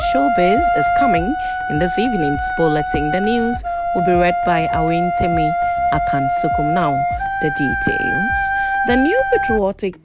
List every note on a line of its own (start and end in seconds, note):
0.00 1.18 F5
1.18 3.58 F#5
3.63 7.18 F5
7.18 9.58 G5